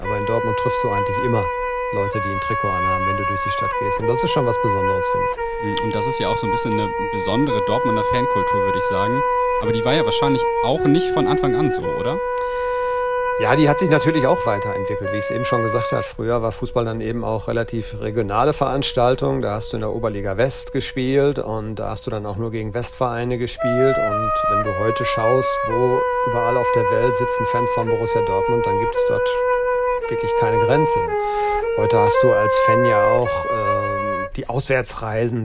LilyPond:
\new Staff \with { instrumentName = "flute" } { \time 4/4 \tempo 4 = 56 b'2 cis''4. b'16 ais'16 | b'4 ais'2 b'4~ | b'4 ais'4 fis'4 b'4~ | b'2 cis''4 b'4~ |
b'1~ | b'2 e''8 dis''8 cis''4 | b'2 ais'4 b'4 | ais'4 gis'8 ais'8 c''4 cis''4 | }